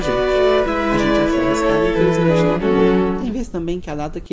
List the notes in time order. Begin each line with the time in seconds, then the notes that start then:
0.00 B3 F#4 B4 D5
0.33 A3
0.65 G#3 E4 E5
0.98 D5
1.29 A3 C#5
1.63 A4
1.94 E3 B4
2.27 D4 G#4
2.59 F#3 C#4 F#4 A4